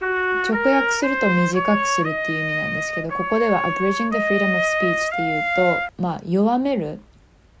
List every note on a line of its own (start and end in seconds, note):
0.01 0.52 F#4
0.52 1.01 A#4
1.01 1.53 C5
1.54 2.04 C#5
2.04 3.06 D#5
3.09 4.11 C#5
4.11 5.11 D#5
5.11 5.88 F5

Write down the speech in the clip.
直訳すると短くするっていう意味なんですけどここでは abridging the freedom of speech っていうとまあ弱める